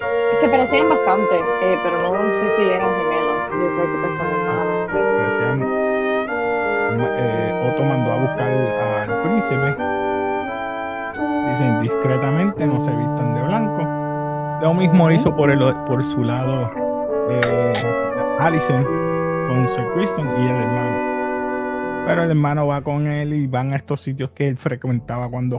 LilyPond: <<
  \new Staff \with { instrumentName = "trumpet" } { \time 4/4 \tempo 4 = 86 f''2 d''4 dis''4 | d''4 c''2 ais'4 | dis''4 f''4 g''2 | gis''4 f''4 g''2 |
fis''4 e''4 fis''2~ | fis''1~ | fis''4 e''4 d''4 cis''4~ | cis''4 b'2. | }
  \new Staff \with { instrumentName = "horn" } { \time 4/4 cis''4 c''4 ais'2~ | ais'2 a'4 ais'8 a'8 | g'4 ais'2~ ais'8 c''16 d''16 | c''4 ais'8 gis'8 g'4 a'4~ |
a'1~ | a'1 | d''4. cis''4 b'4. | ais'4 fis'2. | }
  \new Staff \with { instrumentName = "trombone" } { \time 4/4 ais'4 f'2 g'4 | f'4 g'4 f'8 dis'8 d'4 | dis'4 d'4 dis'2~ | dis'4 cis'4 d'4 e'4 |
d'4 cis'4 d'2~ | d'2.~ d'8 e'8 | d'8 cis'8 b8 cis'8 d'8 fis'8 g'4 | fis'8 e'8 d'2. | }
  \new Staff \with { instrumentName = "tuba" } { \time 4/4 ais4 a4 ais4 g8 a8 | ais4 dis4 f4 g4 | c'4 ais8 gis8 g8 f8 dis4 | gis4 ais4 b4 cis'4 |
d'4 a4 d2~ | d2 d'4. cis'8 | b8 a8 gis8 ais8 b4 e4 | fis4 b2. | }
>>